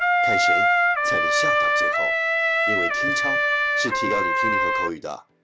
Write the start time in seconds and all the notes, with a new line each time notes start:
0.00 F5
0.96 D5
1.93 E5
2.90 D5
3.90 C5